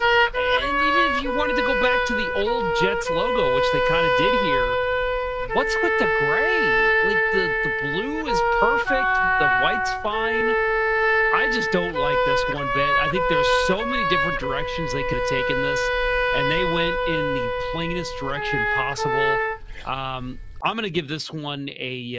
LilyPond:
\new Staff \with { instrumentName = "oboe" } { \time 4/4 \tempo 4 = 98 ais'8 b'8 cis''4 b'2 | ais'4 b'2.~ | b'4 a'2.~ | a'4. ais'4 fis'4.~ |
fis'8 a'2. b'8~ | b'8 cis''4 b'4 cis''4 b'8~ | b'1~ | b'2 gis'4 a'4 | }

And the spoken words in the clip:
And even if you wanted to go back to the old Jets logo, which they kind of did here, what's with the gray? Like the the blue is perfect, the white's fine. I just don't like this one bit. I think there's so many different directions they could have taken this, and they went in the plainest direction possible. Um, I'm going to give this one a.